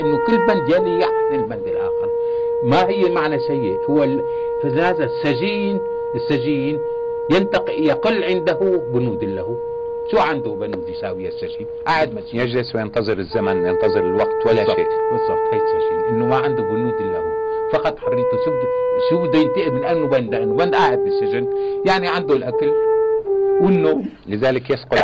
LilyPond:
\new Staff \with { instrumentName = "horn" } { \time 4/4 \tempo 4 = 80 ais'4 a'4 ais'2~ | ais'1~ | ais'1~ | ais'1~ |
ais'4.~ ais'16 a'2~ a'16~ | a'1 | b'2. g'4~ | g'2 a'4 g'4 | }